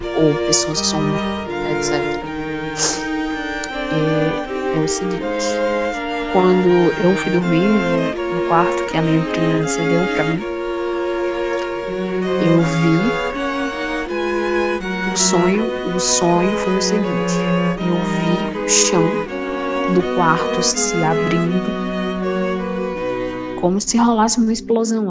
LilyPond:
<<
  \new Staff \with { instrumentName = "violin" } { \time 4/4 \tempo 4 = 81 d''4 dis''4 f''4 g''4~ | g''2. f''4~ | f''4 g''4 f''8. dis''16 cis''4 | dis''4 f''4 cis''2~ |
cis''8 dis''8 f''4 fis''4 gis''4 | fis''8 e''8 dis''2 cis''4 | dis''4 b'4 cis''4 dis''4 | f''8 e''8 dis''4 cis''8 b'4. | }
  \new Staff \with { instrumentName = "violin" } { \time 4/4 ais'1~ | ais'4 d''4 g'4 c''4 | ais'2 c''4 ais'4~ | ais'8 gis'4. ais'2~ |
ais'8 c''8 cis''2 b'4 | ais'4 b'2. | ais'4 gis'4 fis'2 | gis'4 fis'2. | }
  \new Staff \with { instrumentName = "viola" } { \time 4/4 f'4 g'4 f'4 dis'4~ | dis'4 d'4 dis'2 | d'4 dis'4 c'4 f'4 | dis'4 cis'8 dis'8 f'2 |
fis'4 gis'4 cis'8 dis'8 f'4 | fis'2 gis'2 | dis'2 cis'4 b8 ais8 | b2 ais4 dis'4 | }
  \new Staff \with { instrumentName = "cello" } { \time 4/4 ais4 g4 d4 dis4 | dis'8 d'8 c'8 b8 c'8 ais8 gis4 | ais4 dis4 a4 ais4 | c'4 cis'4 ais2 |
fis4 cis'8 b8 ais4 gis4 | fis4 b4 gis8 fis8 f4 | g4 gis4 ais4 b4 | gis4 fis2 b,4 | }
>>